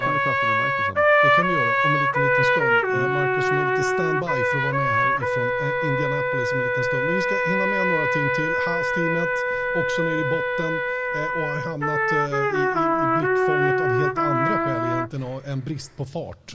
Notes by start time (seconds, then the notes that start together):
0.00 C#5
0.95 D5
1.42 C#5
2.13 B4
2.60 A#4
2.83 F#4
4.26 B4
4.72 C#5
5.21 B4
11.80 A4
12.31 G#4
12.53 F#4
12.75 E4
13.22 F#4
14.16 E4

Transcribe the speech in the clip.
kan Nej. vi prata med Marcus om. Det kan vi göra om en liten, liten stund. Eh, mm. Marcus som är lite standby för att vara med här ifrån eh, Indianapolis om en liten stund. Men vi ska hinna med några team till. Haas-teamet, också nere i botten eh, och har hamnat i, i, i blickfånget av helt andra skäl egentligen, en brist på fart.